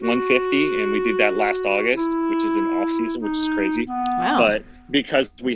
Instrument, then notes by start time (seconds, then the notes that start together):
clarinet
0.00 F#4
1.93 E4
3.18 D#4
3.84 B3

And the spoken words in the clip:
150, and we did that last August, which is an off season, which is crazy. Wow. But because we